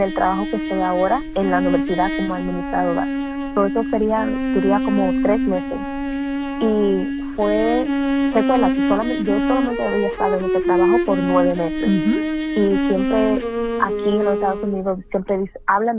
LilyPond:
\new Staff \with { instrumentName = "viola" } { \time 4/4 \tempo 4 = 130 dis'2. cis'4 | dis'4 cis'2.~ | cis'4 c'2. | cis'1 |
dis'4 cis'4 c'4 cis'8 dis'8 | cis'4 ais'4 gis'8 fis'8 f'4 | cis'4 dis'2~ dis'8 cis'8 | c'4 ais4 gis2 | }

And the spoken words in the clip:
el trabajo que estoy ahora en la universidad como administradora eso sería, sería como tres meses. Y fue, recuerda que solamente, yo solamente había estado en ese trabajo por nueve meses. Y siempre aquí en los Estados Unidos siempre hablan